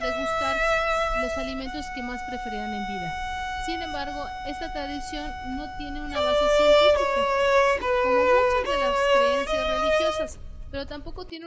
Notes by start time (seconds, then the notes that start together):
0.00 E5
1.64 F#5
6.14 D5
6.96 C#5
7.81 B4
8.65 C#5
9.46 D#5